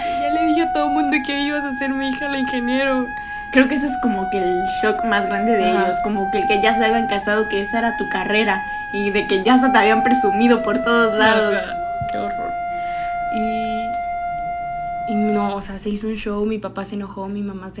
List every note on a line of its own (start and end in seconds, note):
0.00 0.56 F5
0.56 1.11 F#5
1.11 3.86 G#5
3.86 4.97 F#5
4.97 6.09 F5
6.13 7.21 G5
7.21 9.43 G#5
9.44 10.54 G5
10.54 11.65 E5
11.66 15.55 F5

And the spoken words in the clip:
Ya le dije a todo el mundo que ibas a ser mi hija la ingeniero. Creo que eso es como que el shock más grande de ellos, como que el que ya se habían casado, que esa era tu carrera y de que ya hasta te habían presumido por todos lados. Qué horror. Y y no, o sea, se hizo un show, mi papá se enojó, mi mamá se